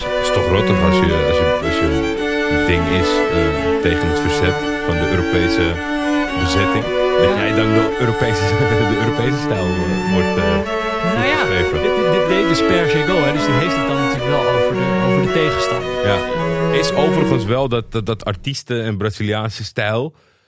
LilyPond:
<<
  \new Staff \with { instrumentName = "violin" } { \time 4/4 \tempo 4 = 110 d''4 cis''4 d''4 e''8 fis''16 g''16 | fis''4 e''2 fis''4~ | fis''4 g''4. fis''4.~ | fis''8 d''4 e''4 fis''4.~ |
fis''4. a''2 e''8~ | e''8 fis''4 d''4 e''4 fis''8~ | fis''8 e''4 fis''8 d''4 cis''4 | e''4 dis''4 cis''2 | }
  \new Staff \with { instrumentName = "violin" } { \time 4/4 b'4. ais'8 b'4 a'4~ | a'1~ | a'2. b'8 cis''8~ | cis''8 b'4 a'2~ a'8~ |
a'2~ a'8 d''4 cis''8~ | cis''4. b'4. a'4 | d''8 b'8 cis''4 b'4 ais'4 | cis''4 b'2 ais'4 | }
  \new Staff \with { instrumentName = "viola" } { \time 4/4 fis'2. e'4 | d'4 cis'8 d'8 e'8 cis'8 d'4~ | d'4. e'4 d'4 cis'8~ | cis'8 fis'4 e'4 d'4.~ |
d'2~ d'8 a'4.~ | a'8 fis'2 e'4 d'8~ | d'4 cis'4 fis'2~ | fis'2 gis'4 fis'8 e'8 | }
  \new Staff \with { instrumentName = "cello" } { \time 4/4 b4 fis4 b4 cis'4 | d'4 a8 b8 cis'8 a8 d'8 d8~ | d8 d'4 cis'4 d'4 ais8~ | ais8 b4 cis'4 d'4.~ |
d'8 d4 fis4. g8 a8~ | a8 ais4 b4 cis'4 d'8 | b8 gis8 ais4 b4 fis4 | ais4 b4 e4 fis4 | }
>>